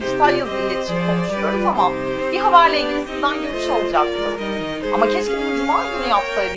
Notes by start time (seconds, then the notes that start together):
0.00 C3 D#4 G4 C5
0.22 F4 D5
0.42 C4 G4 C5 D#5
0.87 F3 G#4 D5
1.28 G3 G4 B4
1.53 F4
1.72 C3 D#4 G4 C5
2.19 C4
2.61 B3 D4 D5
3.06 C4 D#4 D#5
3.26 A#3
3.50 A3 F4 C5
3.90 A#3 A#4 D5
4.17 G#3
4.38 G3 D#4 D#5
4.60 D#3
4.80 G#3 G#4 C5
5.25 C#4 F5
5.68 G#4 C#5
5.92 C4
6.12 A#3 A#4 G5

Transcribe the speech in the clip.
dijital yazılı iletişim konuşuyoruz ama bir haberle ilgili sizden görüş alacaktım. Ama keşke bunu cuma günü yapsaydın